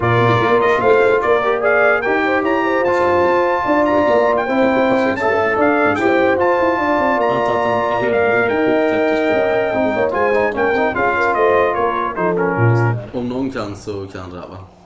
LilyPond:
<<
  \new Staff \with { instrumentName = "trumpet" } { \time 4/4 \tempo 4 = 148 d''4. dis''8 f''4 d''4 | f''4 g''4 ais''4 a''4~ | a''4. ais''4~ ais''16 g''4~ g''16~ | g''8. a''4 f''4 g''4 a''16~ |
a''4.~ a''16 ais''2~ ais''16 | f''4 g''2.~ | g''4 gis''4 g''4 f''4 | dis''4 cis''4 c''8 ais'4. | }
  \new Staff \with { instrumentName = "horn" } { \time 4/4 ais'2 c''4 ais'4 | d''4 ais'8 c''8 cis''8 c''4.~ | c''4 d''2 c''4~ | c''8. e''4 d''4 c''4~ c''16~ |
c''8. d''2.~ d''16~ | d''4 dis''2.~ | dis''8 cis''8 c''4 ais'4 gis'8 ais'8 | c''4 ais'4 a'4 f'4 | }
  \new Staff \with { instrumentName = "trombone" } { \time 4/4 f'2.~ f'8 g'8 | gis'4 g'2 f'4~ | f'2. e'4~ | e'8. a'2 g'4 f'16~ |
f'2.~ f'8. ais'16~ | ais'1 | dis'4 f'8 dis'8 cis'8 dis'8 f'4~ | f'2 dis'8 cis'4. | }
  \new Staff \with { instrumentName = "tuba" } { \time 4/4 ais,4 ais4 a4 ais4~ | ais4 dis'4 e'4 f'4~ | f'4 d'4 ais4 c'4~ | c'8. cis'4 d'4 e'4 f'16~ |
f'16 e'8 d'8 c'8 ais2~ ais16~ | ais4 dis'2 cis'4 | c'8 ais8 gis4 ais8 c'8 cis'4 | a4 ais4 f4 ais,4 | }
>>